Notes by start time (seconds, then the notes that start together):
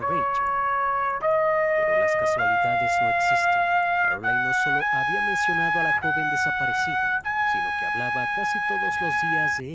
0.00 C#5
1.21 D#5
2.38 F5
4.23 F#5
4.80 G#5
6.01 F#5
7.23 G#5